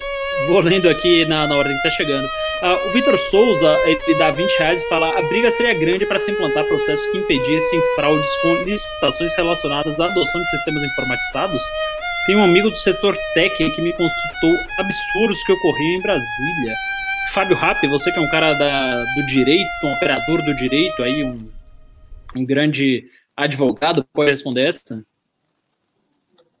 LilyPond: \new Staff \with { instrumentName = "violin" } { \time 4/4 \tempo 4 = 90 cis''4 dis''4 f''4 dis''4 | cis''4 c''4 cis''8 c''8 ais'4~ | ais'4 gis'2 b'4 | cis''4 dis''2 f''4 |
fis''4 dis''4 f''4 dis''4~ | dis''4 f''8 fis''8 gis''4 ais''4 | gis''4 g''4 gis''4 f''4 | g''4 f''2 dis''4 | }